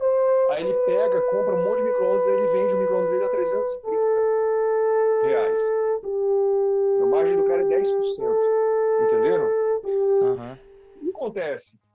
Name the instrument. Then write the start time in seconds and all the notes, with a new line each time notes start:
horn
0.00 C5
0.60 B4
3.84 A4
6.03 G4
8.19 A4
9.84 G4